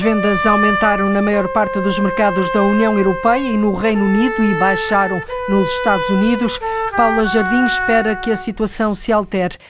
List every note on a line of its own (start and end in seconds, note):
0.00 1.32 D5
1.32 3.93 C5
3.93 5.25 A4
5.28 6.60 B4
6.60 6.91 A4
6.91 7.23 G4
7.23 8.54 F#4